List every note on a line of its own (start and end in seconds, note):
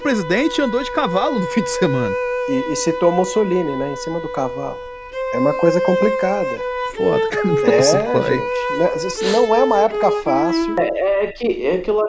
0.00 5.12 B4
5.12 6.57 C5
6.57 6.93 B4
6.96 7.32 A4
7.32 8.05 G#4
8.05 9.15 B4
9.16 9.89 A4
9.90 10.25 G#4
10.25 10.99 E4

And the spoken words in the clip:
presidente andou de cavalo no fim de semana. E, e citou Mussolini, né? Em cima do cavalo. É uma coisa complicada. Foda, cara. Nossa, é, pai. gente. Né, não é uma época fácil. É, é, que, é aquilo